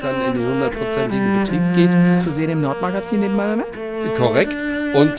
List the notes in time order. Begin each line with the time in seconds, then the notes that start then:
0.00 C4
0.35 A#3
0.74 A3
1.10 G3
1.49 F3
2.25 A#3
3.75 A3
4.44 D4